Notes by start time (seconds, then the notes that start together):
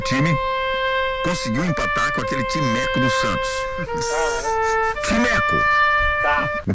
0.00 C5
1.66 D5
2.21 C5
3.86 A#4
4.42 A4
4.95 D5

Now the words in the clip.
time conseguiu empatar com aquele timeco do Santos. ah, Timeco. tá. O